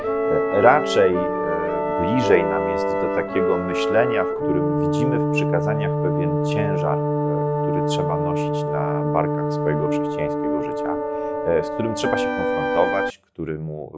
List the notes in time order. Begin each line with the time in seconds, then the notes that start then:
0.00 A3 C#4 A4 E5
0.55 G3
1.10 F#3 D4 D5
1.67 E5
2.19 G3 B4
3.26 A3 C#4 A4
4.38 D3 D4 F#5
9.84 D4
10.93 C#4
12.02 B3 B4 G5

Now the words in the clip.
Raczej bliżej nam jest do takiego myślenia, w którym widzimy w przykazaniach pewien ciężar, który trzeba nosić na barkach swojego chrześcijańskiego życia E, z którym trzeba się konfrontować, który